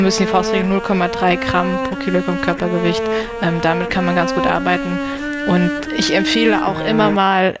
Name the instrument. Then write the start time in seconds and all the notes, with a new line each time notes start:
cello
0.00 A3
0.64 A#3
1.28 C4
1.92 C#4
2.59 A3
3.24 A#3
3.93 C4
4.55 C#4
5.18 D4
5.84 D#4
6.68 D#3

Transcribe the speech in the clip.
ein bisschen die Faustregel 0,3 Gramm pro Kilogramm Körpergewicht. Ähm, damit kann man ganz gut arbeiten. Und ich empfehle auch immer mal,